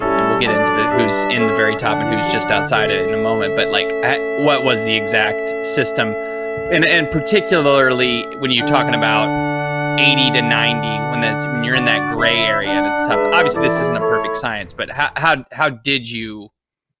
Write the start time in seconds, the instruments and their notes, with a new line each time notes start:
0.00 tuba G3, trombone C#4, horn E4, trumpet A4
0.43 tuba F#3, trombone D4, horn A4, trumpet D5
0.90 tuba G3, horn B4, trumpet E5
1.33 tuba A3, trombone C#4, horn A4
1.80 tuba D3, trombone D4, trumpet F#5
2.03 tuba E3
2.27 tuba F#3
2.49 tuba D3
2.69 tuba A3, trombone C#4, trumpet E5
8.57 tuba D3, trombone D4, trumpet F#5
11.71 tuba D4, trombone F#4, trumpet D5
12.18 tuba C#4, trombone E4, trumpet E5
12.64 tuba D4, trombone D4, trumpet F#5
13.07 tuba G#3, horn B4, trumpet E5
13.32 trombone B3
13.53 tuba E3, trombone E4, horn A4, trumpet D5
13.76 horn G#4
13.97 tuba A3, horn A4, trumpet C#5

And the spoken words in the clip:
and we'll get into the who's in the very top and who's just outside it in a moment. But like, what was the exact system, and and particularly when you're talking about eighty to ninety, when that's when you're in that gray area and it's tough. Obviously, this isn't a perfect science, but how how how did you